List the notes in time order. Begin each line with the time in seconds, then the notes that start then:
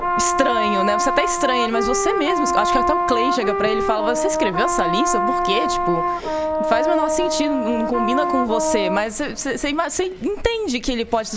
0.00 F4
1.70 G4
2.25 F4
3.41 G4
3.97 D#4
4.53 F4
6.24 D#4
7.93 F4
8.48 D#4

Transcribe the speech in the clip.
estranho, né? Você até estranha ele, mas você mesmo, acho que até o Clay chega pra ele e fala: "Você escreveu essa lista? Por quê?" Tipo, faz o menor sentido, não combina com você, mas você entende que ele pode ter